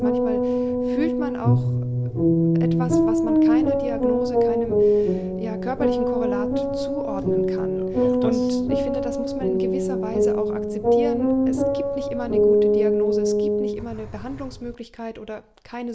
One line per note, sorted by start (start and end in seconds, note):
0.00 1.44 B3
1.44 2.17 B2
2.17 2.89 E3
2.89 3.25 E4
3.25 3.61 D#4
3.64 4.00 C#4
4.00 4.33 B3
4.33 4.69 A#3
4.70 5.05 G#3
5.05 5.77 F#3
5.79 6.51 B3
6.51 7.23 C#4
7.25 7.94 F#3
7.94 8.66 B3
8.68 9.40 C#4
9.40 10.13 F#3
10.13 10.83 G#3
10.83 11.19 A#3
11.19 11.55 C4
11.57 12.29 C#4
12.30 13.74 G#3